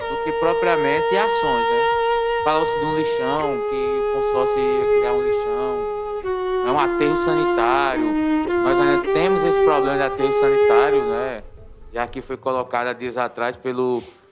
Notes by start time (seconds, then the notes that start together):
0.00 A#4
3.41 G#4
6.23 F#4
6.78 F4
7.92 D#4
8.48 F4
9.05 G4
10.17 G#4